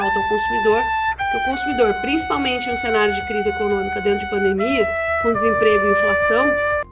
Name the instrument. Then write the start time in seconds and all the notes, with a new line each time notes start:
trumpet
0.00 A5
1.18 G5
1.52 F#5
4.58 E5
5.34 D5